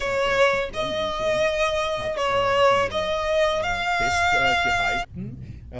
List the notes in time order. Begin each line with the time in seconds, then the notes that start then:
0.00 C#5
0.73 D#5
2.17 C#5
2.91 D#5
3.62 F5